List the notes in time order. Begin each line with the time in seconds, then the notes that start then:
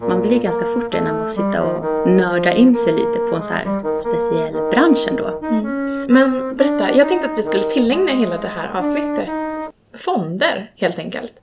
0.00 A#2
0.44 A#3
0.91 A3
1.35 G3
1.57 F3
1.80 D#3
2.27 F3
2.72 A#3
3.37 G#3
3.64 G3
3.82 D#3
4.03 A#3
4.52 D#3
5.40 D#4
5.62 C#4
6.09 C4
6.57 D4
7.00 D#4
7.43 D#3
7.89 G#3
8.77 D4
9.26 D#4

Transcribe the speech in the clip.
Man blir ganska fort det när man får sitta och nörda in sig lite på en så här speciell bransch ändå. Mm. Men berätta, jag tänkte att vi skulle tillägna hela det här avsnittet fonder helt enkelt.